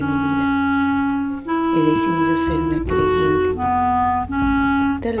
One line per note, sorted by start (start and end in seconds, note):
0.00 1.42 C#4
1.44 2.86 E4
2.86 3.55 F#4
3.55 4.26 B3
4.27 4.98 C#4